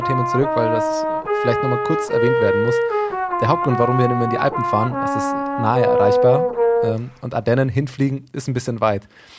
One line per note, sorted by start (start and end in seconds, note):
0.00 0.41 F4
0.42 1.24 D#4
1.26 2.08 G#4
2.09 2.90 A#4
2.90 3.10 G#4
3.10 3.30 F#4
3.30 3.69 F4
3.69 4.51 F#4
4.53 4.91 F4
4.91 5.72 C#4
5.72 6.53 B3
6.53 6.94 A#3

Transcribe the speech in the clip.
Themen zurück, weil das vielleicht nochmal kurz erwähnt werden muss. Der Hauptgrund, warum wir immer in die Alpen fahren, das ist nahe erreichbar. Ähm, und Ardennen hinfliegen ist ein bisschen weit.